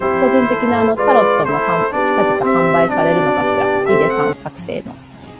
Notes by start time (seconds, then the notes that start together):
0.00 C4 E4 G4 C5
0.48 A3 A4
0.95 G#3 F4 B4 D5
1.44 A3 E4 A4 C5
1.91 B3 D4 G4 D5
2.40 C4 E5
2.87 D4 F#4 D5
3.39 B3 G4
3.85 A3 C4 E5
4.10 A4 F#5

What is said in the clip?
個人的なあのタロットもは近々販売されるのかしら。リデさん作成の。